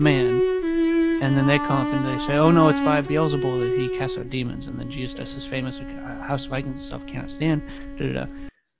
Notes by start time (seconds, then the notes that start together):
0.01 F#4
0.62 E4
1.22 D4
2.42 C#4
3.05 F#4
4.25 C#4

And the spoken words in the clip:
man. And then they come up and they say, "Oh no, it's by Beelzebul that he casts out demons." And then Jesus does his famous uh, House of Vikings and stuff cannot stand. Da, da, da.